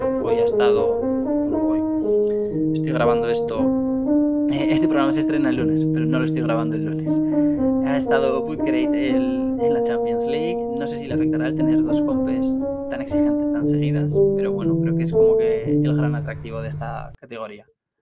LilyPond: \new Staff \with { instrumentName = "tuba" } { \time 4/4 \tempo 4 = 119 c'8 ais8 gis8 ais8 c'8 d'8 dis'4 | gis4 dis4 ais4 c'4 | d'4 dis'2 dis4~ | dis2 dis'8 d'8 c'4 |
ais4 dis'8 d'8 c'4 ais4~ | ais2 dis4 dis'8 d'8 | c'4 cis'4 d'4 d4 | g4 e4 a4 d4 | }